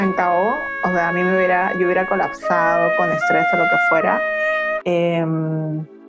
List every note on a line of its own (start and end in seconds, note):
0.00 2.39 C#5
2.42 3.20 D#5
3.20 4.00 F5
4.00 4.80 D#5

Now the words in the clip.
en Cabo, o sea, a mí me hubiera, yo hubiera colapsado con estrés o lo que fuera. Em,